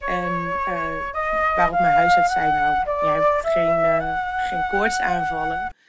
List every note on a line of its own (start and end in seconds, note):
0.01 1.13 C#5
1.13 1.70 D#5
1.71 2.28 F5
2.28 2.85 F#5
2.85 3.42 D5
3.43 3.99 E5
3.99 5.71 F#5